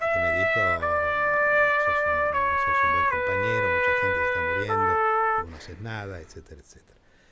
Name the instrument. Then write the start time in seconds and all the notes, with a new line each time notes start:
trumpet
0.00 E5
0.81 D5
2.33 C#5
3.11 B4
4.68 A4